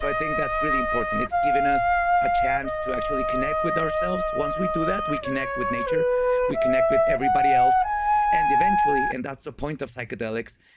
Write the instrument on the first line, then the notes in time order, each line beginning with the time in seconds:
flute
0.00 D#5
1.30 F5
2.62 D#5
5.22 C#5
5.86 B4
6.52 E5
7.18 F#5
7.83 G#5